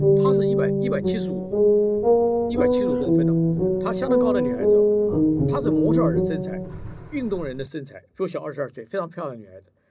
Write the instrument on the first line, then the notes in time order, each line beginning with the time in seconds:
tuba
0.00 G3
1.02 F#3
1.51 G#3
2.02 A#3
2.56 B3
3.05 E3
3.59 F#3
4.07 B3
4.60 G#3
5.12 D#3
5.38 C#3
5.63 D#3
5.87 E3
6.15 F#3